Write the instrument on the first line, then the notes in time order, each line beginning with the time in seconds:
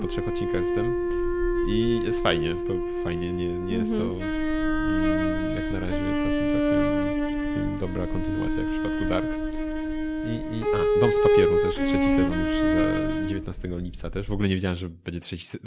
viola
0.00 F4
4.18 D#4
5.89 D4
7.82 D#4
10.62 G#4
11.76 C#4
12.30 D#4